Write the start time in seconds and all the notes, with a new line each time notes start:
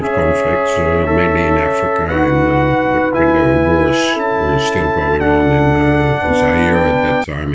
0.00 C#4 G#4 C#5 E5
1.06 A4
2.07 D#4 F#4 B4 F#5
3.12 E4 G#5
4.13 C#4 A4 A5
5.18 D4 F#5
6.21 B3 B4
6.74 G5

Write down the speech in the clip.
of conflicts, uh, mainly in Africa, and uh, when, the wars were still going on in uh, in Zaire at that time,